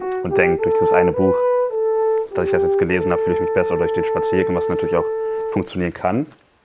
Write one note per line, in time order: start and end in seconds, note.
0.00 0.29 F#4
0.29 0.58 G4
0.58 1.13 A4
1.13 1.70 B4
1.70 2.27 A4
2.30 2.88 G4
2.88 5.71 A4